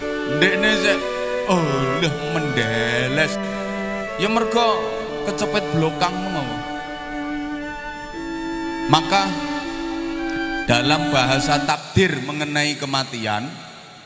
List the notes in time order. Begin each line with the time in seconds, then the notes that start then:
0.00 D4 F#4 A4 D5
0.52 C#4
0.99 B3 B4
1.53 G4 C#5 E5
2.02 A3 A4 D5 F#5
3.06 G3 B4 E5
4.06 A3 A4 C#5
5.07 D3 D5 F#5
6.09 D4 A4
7.61 A5
8.13 C#4 E4
9.17 D4
9.63 E4
10.17 G5
10.66 D4 F#5
11.18 C#4